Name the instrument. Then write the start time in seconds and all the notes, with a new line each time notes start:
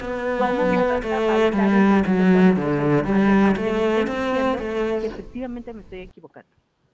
cello
0.00 B3
1.02 A3
1.53 G3
2.06 F#3
2.56 D3
3.04 G3
3.56 A3
4.07 C4
4.58 A3